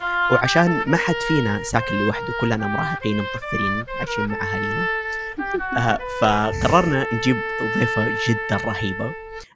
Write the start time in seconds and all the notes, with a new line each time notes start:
0.00 F4
0.43 G4
0.65 A4
0.86 A#4
1.74 C5
2.13 A#4
2.59 G4
3.00 C5
3.41 D5
3.87 C5
4.06 A#4
4.28 A4
5.38 G4
5.58 F#4
5.98 B4
6.42 A4